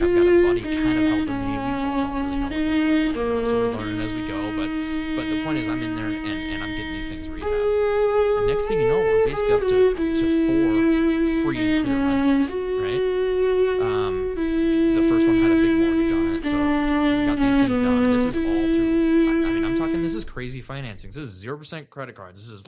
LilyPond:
\new Staff \with { instrumentName = "viola" } { \time 4/4 \tempo 4 = 95 f'4 dis'4 cis'2 | dis'4 ais4 dis'2~ | dis'2.~ dis'8. gis'16~ | gis'4.~ gis'16 a'4 gis'8 fis'8 e'16~ |
e'2~ e'16 dis'8 cis'4 fis'16~ | fis'2~ fis'8. e'4~ e'16~ | e'2 d'4. cis'8 | b4 e'2. | }